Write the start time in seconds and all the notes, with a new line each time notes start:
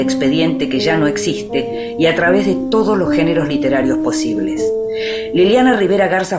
0.00 C4
0.74 G#3
1.49 A#3
2.25 C4
3.04 D4
3.80 D#4
4.56 A3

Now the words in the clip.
expediente que ya no existe y a través de todos los géneros literarios posibles. Liliana Rivera Garza